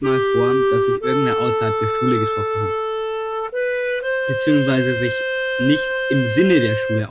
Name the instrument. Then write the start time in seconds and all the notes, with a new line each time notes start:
clarinet
0.02 G4
1.00 A4
3.52 B4
4.01 C5